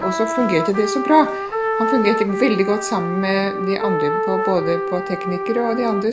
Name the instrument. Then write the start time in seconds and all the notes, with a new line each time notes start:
trombone
0.00 E4
0.73 G4
1.51 A4
2.28 G4
3.78 A4
4.56 G4